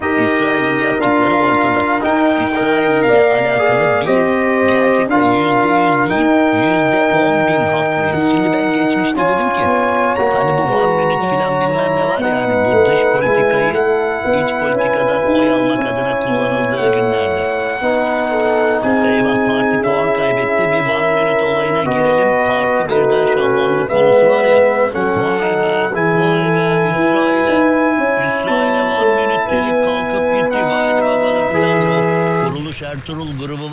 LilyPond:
<<
  \new Staff \with { instrumentName = "trumpet" } { \time 4/4 \tempo 4 = 59 dis''4 f''4 g''4 f''4 | dis''4 f''4 g''2 | fis''4 gis''4 ais''2 | fis''4 gis''8 fis''4 gis''4.~ |
gis''8 fis''2 gis''4 e''8~ | e''4. dis''4 b'4 e''8~ | e''8 fis''4 gis''2~ gis''8 | a''4 gis''4 fis''8 e''4. | }
  \new Staff \with { instrumentName = "horn" } { \time 4/4 ais'2~ ais'8 dis''8 d''4 | c''4 ais'2.~ | ais'4 cis''4. b'8 cis''4 | b'4. a'8 b'4. cis''8~ |
cis''4. b'8 a'8 gis'4.~ | gis'8 ais'4 b'4 fis'4 b'8~ | b'8 a'4 gis'8 a'8 b'4 cis''8~ | cis''4 b'2. | }
  \new Staff \with { instrumentName = "trombone" } { \time 4/4 g'4 f'4 dis'8 ais'4 gis'8 | g'4 f'4 dis'2~ | dis'4 f'4 fis'4. e'8 | dis'4 e'2.~ |
e'4. dis'2 e'8~ | e'4. fis'4 dis'8 cis'8 b8~ | b8 cis'8 dis'8 e'2~ e'8~ | e'2 dis'4 gis'4 | }
  \new Staff \with { instrumentName = "tuba" } { \time 4/4 dis'4 d'4 dis'4 ais4 | c'4 d'4 dis'4 dis4 | dis'4 cis'8 b8 ais8 gis8 fis4 | b8 a8 gis8 a8 b8 cis'8 dis'8 cis'8 |
b8 a4 b4 c'4 cis'8~ | cis'4. b4 a4 gis8~ | gis8 fis4 e4 e'8 dis'8 cis'8 | b8 a8 b2 e4 | }
>>